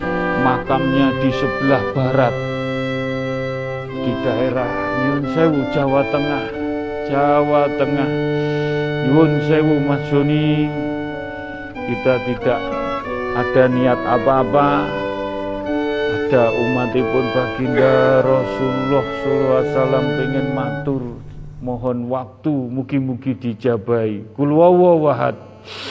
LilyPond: <<
  \new Staff \with { instrumentName = "oboe" } { \time 4/4 \tempo 4 = 92 g'4 c''4 d''4 e''4~ | e''2 c''4 d''4 | e''8 f''8 g''4 fis''2~ | fis''1~ |
fis''2 g''4 fis''8 e''8 | d''4 cis''4 b'2 | fis''4 a''4 g''4 fis''4 | e''2 fis''2 | }
  \new Staff \with { instrumentName = "viola" } { \time 4/4 d'4 g'2.~ | g'1~ | g'4 a'2.~ | a'1~ |
a'2 b'4 cis''4~ | cis''8 b'4 ais'8 b'2 | a'2 cis''4 a'4 | b'4 a'2. | }
  \new Staff \with { instrumentName = "horn" } { \time 4/4 b4 c'4. b8 c'4~ | c'2 e'4 d'4 | c'8 d'8 e'4 d'2~ | d'1~ |
d'2. cis'4 | fis'4 e'4 d'2~ | d'4 e'2 d'4~ | d'4 cis'4 d'4 cis'4 | }
  \new Staff \with { instrumentName = "tuba" } { \time 4/4 f4 e8 c8 g4 c4~ | c2 c'4 b4 | c'4 cis'4 d'2 | d1 |
d'4 cis'4 b4 ais4 | b4 fis4 g2 | d'4 cis'4 a4 d'4 | g4 a4 d2 | }
>>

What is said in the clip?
makamnya di sebelah barat di daerah Nyun Sewu Jawa Tengah Jawa Tengah Nyun Sewu Mas Joni. Kita tidak ada niat apa-apa. Ada umatipun baginda Rasulullah sallallahu alaihi wasallam pengen matur mohon waktu mugi-mugi dijabai kul wawahad